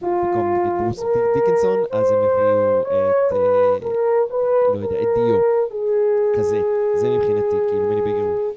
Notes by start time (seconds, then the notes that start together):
0.01 F4
0.97 A#4
1.90 C5
2.84 C#5
3.31 B4
3.81 A#4
4.30 B4
4.81 A#4
5.70 G#4